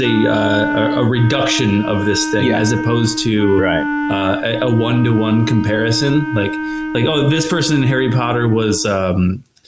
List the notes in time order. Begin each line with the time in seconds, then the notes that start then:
0.00 D4
1.12 D#4
3.35 D4
4.48 D#4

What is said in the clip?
a uh, a a reduction of this thing Yeah. as opposed to Right. uh, a one to one comparison. Like like oh, this person in Harry Potter was um,